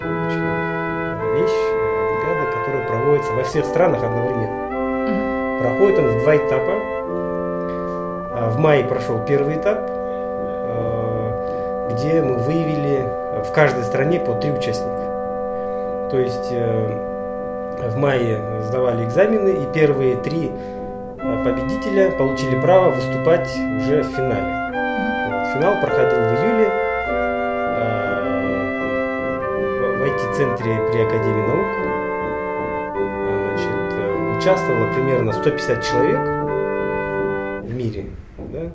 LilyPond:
<<
  \new Staff \with { instrumentName = "trumpet" } { \time 4/4 \tempo 4 = 51 b'4 c''2 d''4 | e''2 d''2~ | d''1~ | d''1~ |
d''2 e''2~ | e''8 f''8 g''8 f''16 g''16 f''2 | e''4 d''4 c''2 | b'4 c''4 a'4 b'4 | }
  \new Staff \with { instrumentName = "horn" } { \time 4/4 gis'4 a'2 g'4~ | g'4 a'2 g'4~ | g'1~ | g'1~ |
g'1~ | g'2 c''4 d''4~ | d''8 c''4 b'8 a'2 | g'2 a'4. g'8 | }
  \new Staff \with { instrumentName = "trombone" } { \time 4/4 e'2 f'4 d'4 | c'2. b4~ | b1~ | b1~ |
b2 c'2~ | c'4 d'4 a'4 g'4~ | g'4. f'8 e'4 d'4~ | d'4 e'4 d'2 | }
  \new Staff \with { instrumentName = "tuba" } { \time 4/4 e4 a2 b4 | c'4 a4 f4 g4~ | g1~ | g1~ |
g2 c'4 c4 | c'4 b4 a4 b4 | c'4 g4 a8 g8 fis4 | g8 f8 e4 fis8 d8 g4 | }
>>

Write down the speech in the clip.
очень вещь, Олимпиада, которая проводится во всех странах одновременно. Mm-hmm. Проходит он в два этапа. А, в мае прошел первый этап, где мы выявили в каждой стране по три участника. То есть э, в мае сдавали экзамены, и первые три а, победителя получили право выступать уже в финале. Угу. Вот, финал проходил в июле в IT-центре при Академии наук. Значит, э, участвовало примерно 150 человек в мире. Да?